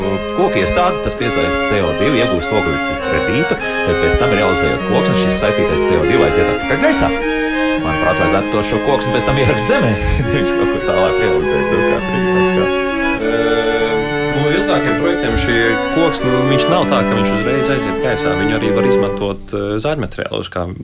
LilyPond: <<
  \new Staff \with { instrumentName = "violin" } { \time 4/4 \tempo 4 = 100 dis''2 f''4 dis''4 | f''4 fis''4 gis''8 fis''8 f''4 | dis''2 f''4. fis''16 f''16 | gis''4 g''4 gis''2~ |
gis''2 fis''4 gis''4 | a''4 gis''4 fis''2~ | fis''8 e''8 fis''2 d''4 | e''2 fis''4 b'4 | }
  \new Staff \with { instrumentName = "violin" } { \time 4/4 c''2 cis''4 dis''4 | cis''2 dis''4. cis''8~ | cis''4 c''8 ais'8 gis'4 ais'4~ | ais'8 c''8 cis''4 c''2~ |
c''4 cis''2 b'4 | cis''4.~ cis''16 b'16 a'2~ | a'2 cis''4 fis'4 | b'4 a'2 g'4 | }
  \new Staff \with { instrumentName = "viola" } { \time 4/4 gis'1~ | gis'4 ais'4 gis'2 | ais'4 gis'8 fis'8 f'8 dis'8 cis'4 | dis'1~ |
dis'4 f'4 fis'4. f'8 | fis'4. e'8 d'2~ | d'2 cis'4 d'4~ | d'4 cis'4 d'2 | }
  \new Staff \with { instrumentName = "cello" } { \time 4/4 gis2 cis'4 c'4 | cis'4 c'8 ais8 c'4 cis'4 | fis4 gis4 cis'8 c'8 ais4 | dis'4 dis4 gis2~ |
gis4 cis'4 ais4 gis4 | fis4 cis'4 d'4 d4 | d'4. cis'8 b8 ais8 b8 a8 | g4 a4 d4 g4 | }
>>